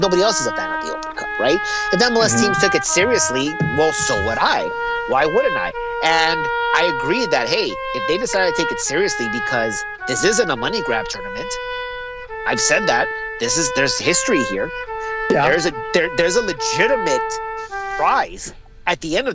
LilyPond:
\new Staff \with { instrumentName = "oboe" } { \time 4/4 \tempo 4 = 105 dis'2 gis'2 | g'4 dis'4 gis'2 | ais'4 c''4 ais'2~ | ais'4. c''4 ais'4 gis'8~ |
gis'4. fis'4 ais'4 b'8~ | b'4. a'2 b'8~ | b'8 c''4 b'8 a'4 g'8 a'8 | b'4 a'2 g'4 | }